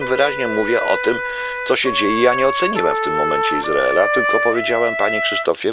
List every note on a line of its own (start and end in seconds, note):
0.00 1.79 B4
1.84 2.74 C#5
2.74 3.63 A4
3.63 4.54 D5
4.54 5.45 E5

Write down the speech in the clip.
wyraźnie mówię o tym, co się dzieje. Ja nie oceniłem w tym momencie Izraela, tylko powiedziałem, panie Krzysztofie,